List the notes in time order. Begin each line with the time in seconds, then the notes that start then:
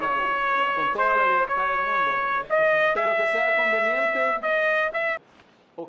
0.00 C#5
0.97 C5
1.48 C#5
2.49 D#5
2.96 E5
4.42 D#5
4.93 E5